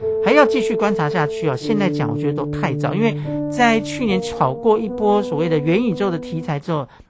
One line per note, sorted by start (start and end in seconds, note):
0.00 1.61 A3
1.61 3.23 D3
3.24 4.05 D4
4.07 4.87 A#3
4.87 6.49 B3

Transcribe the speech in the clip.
还要继续观察下去啊。现在讲，我觉得都太早，因为在去年炒过一波所谓的元宇宙的题材之后，